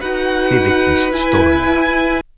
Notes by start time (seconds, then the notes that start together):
0.00 D#4 F#4 B4 F#5
1.12 E4 G#5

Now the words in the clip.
Þið villist stórlega.